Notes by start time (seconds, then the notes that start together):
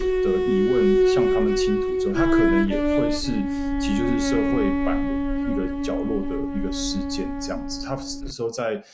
0.00 F#4
2.14 E4
2.68 D4
3.22 C#4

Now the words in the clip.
的疑问向他们倾吐之后，他可能也会是，其实就是社会版的一个角落的一个事件这样子。他那时候在